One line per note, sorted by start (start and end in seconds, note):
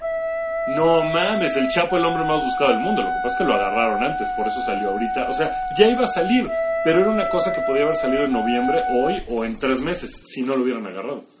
0.00 1.85 E5
1.86 6.45 F#5
6.45 8.29 E5
8.29 9.21 F#5